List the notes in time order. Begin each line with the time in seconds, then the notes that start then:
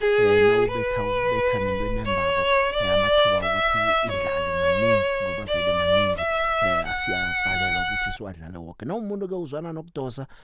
0.01 G#4
0.68 B4
2.05 C#5
2.72 D5
3.42 E5
4.08 C#5
5.47 D5
6.17 E5
6.84 F#5